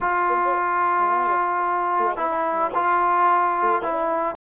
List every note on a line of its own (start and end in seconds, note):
0.00 2.16 F4
2.16 2.71 E4
2.74 3.82 F4
3.82 4.35 E4